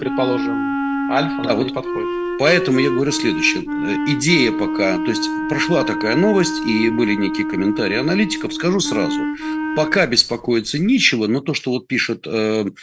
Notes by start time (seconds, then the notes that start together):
0.00 C#4
1.81 F4
2.42 F#4
2.71 F4
3.04 D#4
3.63 D4
4.23 D#4
8.80 D4
9.37 D#4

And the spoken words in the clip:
предположим, Альфа, да, вот не подходит. Поэтому я говорю следующее. Э, идея пока, то есть прошла такая новость, и были некие комментарии аналитиков, скажу сразу. Пока беспокоиться нечего, но то, что вот пишет э,